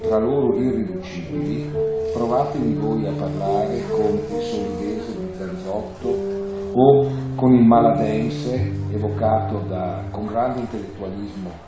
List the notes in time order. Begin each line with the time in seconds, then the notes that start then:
0.00 A3
0.43 G3
0.85 F#3
1.29 D3
1.71 A3
2.58 D3
3.44 G3
3.87 A3
4.29 A#3
5.14 F#3
6.03 G3
6.83 C3
7.71 D3
8.55 G2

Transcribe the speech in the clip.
tra loro irriducibili, provatevi voi a parlare con il solidese di Zanzotto o con il maladense evocato da, con grande intellettualismo